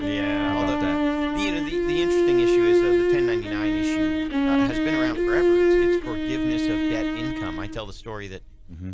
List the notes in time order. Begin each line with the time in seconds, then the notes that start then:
0.00 D4
1.71 F4
3.44 D#4
4.31 C#4
4.69 D#4
5.15 F4
6.02 D#4